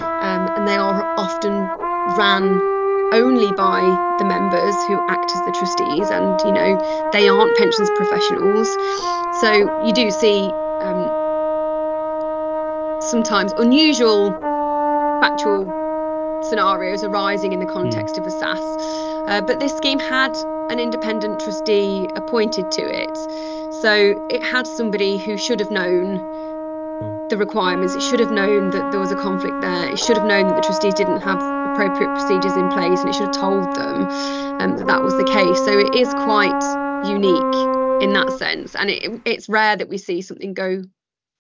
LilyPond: \new Staff \with { instrumentName = "trombone" } { \time 4/4 \tempo 4 = 50 e'4. f'8 g'4 f'4~ | f'4 dis'4 ais'8 gis'8 g'8 f'8 | dis'1 | d'4 dis'2.~ |
dis'1~ | dis'2. cis'4~ | cis'4 dis'4 cis'2~ | cis'4 c'4 cis'4 c'4 | }